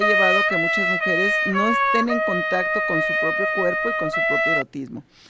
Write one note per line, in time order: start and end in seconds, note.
0.00 0.50 D#5
0.50 1.00 E5
1.00 1.52 D#5
1.53 2.05 C#5
2.08 4.12 D#5
4.12 4.62 E5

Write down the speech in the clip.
llevado a que muchas mujeres no estén en contacto con su propio cuerpo y con su propio erotismo.